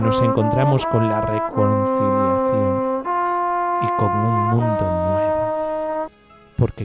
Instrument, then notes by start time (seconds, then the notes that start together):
trombone
0.00 C4
0.37 D4
0.79 E4
1.52 C4
3.04 F4
4.58 D#4